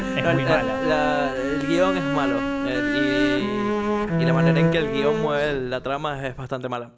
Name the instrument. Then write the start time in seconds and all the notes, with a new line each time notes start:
cello
0.00 C4
1.36 C#4
2.71 D4
3.39 G#3
4.08 E3
4.77 A3